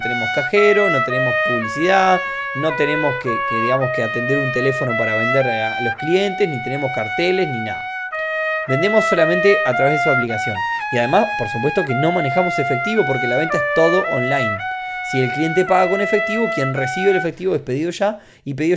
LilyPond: \new Staff \with { instrumentName = "trumpet" } { \time 4/4 \tempo 4 = 111 fis''4 e''4 dis''4 cis''4~ | cis''4 b'4 cis''4 dis''4~ | dis''4 e''4 g''4 fis''4~ | fis''2. dis''4 |
e''4 dis''4 f''4 fis''8 ais''8 | gis''2 f''2 | fis''4 d''4 e''4 fis''4~ | fis''4 e''2 fis''4 | }